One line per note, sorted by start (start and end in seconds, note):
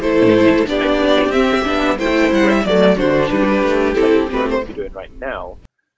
0.00 0.66 A3
0.00 0.66 E4
0.00 0.68 A4
0.00 0.66 C5
0.66 1.27 B3
0.66 1.32 D4
0.66 1.97 G4
0.66 1.31 D5
1.27 1.60 C4
1.27 1.64 C4
1.27 1.97 E5
1.64 1.99 B3
1.64 1.97 D4
1.97 2.32 A3
1.97 2.64 E4
1.97 2.62 C5
1.97 2.32 G5
2.32 2.64 G3
2.32 2.49 F#5
2.49 2.65 E5
2.62 2.97 F#3
2.62 2.96 A3
2.62 2.95 D5
2.62 2.98 D5
2.96 3.30 D3
2.96 3.95 D4
2.96 3.29 F#4
2.96 3.29 C5
3.29 3.62 G3
3.29 4.62 G4
3.29 3.94 B4
3.62 3.95 A3
3.94 4.28 C4
3.94 4.28 E4
3.94 4.27 A4
4.29 4.65 A3
4.29 4.62 C4
4.29 4.49 B4
4.49 4.65 C5